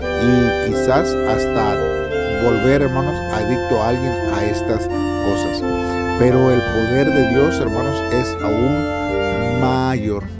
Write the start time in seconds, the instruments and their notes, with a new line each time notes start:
0.00 tuba B3, horn G4, clarinet D5, violin G5
0.70 tuba C4, clarinet C5, violin E5
1.77 tuba A#3
2.08 tuba A3, horn C4, violin F5
2.46 tuba G3
2.79 tuba F3, horn F4, violin A5
3.50 tuba F4
4.19 tuba E4
4.89 tuba D4, clarinet D5, violin A#5
5.59 tuba C4, clarinet A4, violin A5
6.27 tuba A#3, clarinet D5, violin G5
7.00 tuba C4, horn E4, clarinet C5
7.32 clarinet A#4
7.66 tuba C#4, clarinet A4, violin A5
8.38 horn D4, tuba D4, violin F5
9.08 tuba G3, clarinet A#4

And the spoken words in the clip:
y quizás hasta volver, hermanos, adicto a alguien a estas cosas. Pero el poder de Dios, hermanos, es aún mayor.